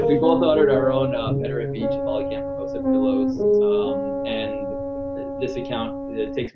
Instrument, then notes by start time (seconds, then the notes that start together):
tuba
0.00 A#3
0.21 C4
0.54 G#3
0.74 C#4
1.26 C#3
1.80 C#4
2.83 C4
3.38 G#3
3.84 C#4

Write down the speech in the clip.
we both ordered our own uh, Better at Beach and Volley Camp Formosa pillows. Um, and this account it takes